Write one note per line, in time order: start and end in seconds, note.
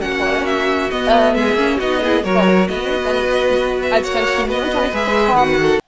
0.00 0.90 A#3
0.00 0.90 C#4
0.00 1.35 F#4
0.00 0.45 F#5
0.45 0.90 E5
0.90 1.56 B3
0.90 1.34 B3
0.90 1.34 D#5
1.34 1.53 G#3
1.34 1.77 G#4
1.34 1.79 E5
1.53 1.76 A#3
1.53 1.79 C#4
1.77 2.24 B3
1.77 2.04 D#4
1.77 1.99 F#4
1.77 2.24 D#5
2.04 2.23 E4
2.04 2.24 G#4
2.23 2.68 F#3
2.23 4.91 F#4
2.23 2.68 A#4
2.23 2.67 C#5
2.67 4.04 B3
2.67 4.02 B4
2.67 3.79 D#5
3.82 4.03 E5
4.02 4.47 A#3
4.02 4.47 C#5
4.02 4.48 F#5
4.47 4.92 B3
4.47 5.60 B4
4.47 4.94 D#5
4.92 5.33 G#3
4.92 5.38 G#4
4.92 5.36 E5
5.33 5.78 D#3
5.33 5.80 F#4
5.33 5.80 F#5
5.60 5.80 A4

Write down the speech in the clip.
mehr toll. Ähm, Englisch war okay. Dann, als ich dann Chemieunterricht bekam,